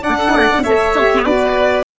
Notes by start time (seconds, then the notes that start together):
0.00 D4 D5 F#5
0.18 A4
0.31 A3 D5
0.50 D4
0.63 A3 A4 C#5 E5
0.95 G4
1.22 B3 F#4 B4 D5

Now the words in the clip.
For sure. Cause it's still cancer.